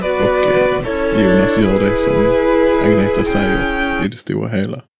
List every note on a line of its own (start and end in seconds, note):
0.00 0.83 B3
0.00 0.82 F#4
0.00 0.81 B4
0.00 0.82 D5
0.83 1.23 C#4
0.83 4.06 E4
0.83 1.64 A4
0.83 1.64 C#5
1.23 1.61 D4
1.61 3.23 E4
1.61 4.06 G#4
1.61 3.25 B4
3.25 4.06 C#4
3.25 4.06 G5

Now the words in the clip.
Och eh, Jonas gör det som Agneta säger i det stora hela.